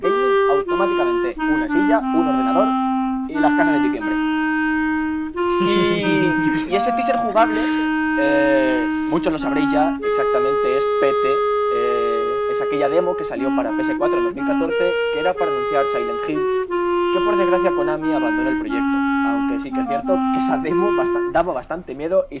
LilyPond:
\new Staff \with { instrumentName = "clarinet" } { \time 4/4 \tempo 4 = 90 g'4 f'4 dis'8 d'8 c'4~ | c'4 d'4 dis'2 | f'4 dis'4 ais4 dis'4~ | dis'2 cis'4 gis'4~ |
gis'1 | cis'8 dis'8 f'8 cis'8 ais'4 gis'4~ | gis'8 fis'8 f'2 dis'4 | cis'4. c'16 ais16 c'4 f'4 | }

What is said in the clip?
gaming automáticamente. Una silla, un ordenador y las casas en diciembre. Y, y ese teaser jugable, eh, muchos lo sabréis ya, exactamente es PT. Eh, es aquella demo que salió para PS4 en 2014, que era para anunciar Silent Hill, que por desgracia Konami abandonó el proyecto. Aunque sí que es cierto que esa demo daba bastante miedo y